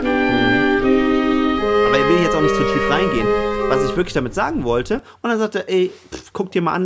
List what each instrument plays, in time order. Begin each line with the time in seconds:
0.00 tuba B3, viola D4 G4, oboe G5
0.81 tuba C4, viola D#4, oboe D#5
1.57 tuba G#3, viola G#4 C5
2.38 tuba G3, viola A#4 C#5
3.17 tuba G#3, viola G#4 C5
3.59 viola G4